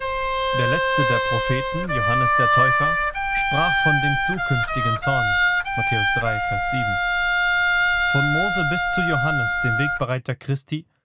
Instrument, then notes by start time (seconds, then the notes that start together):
oboe
0.00 C5
1.88 D5
3.14 G5
4.37 F5
4.67 D#5
5.01 F5
5.64 G5
6.24 F5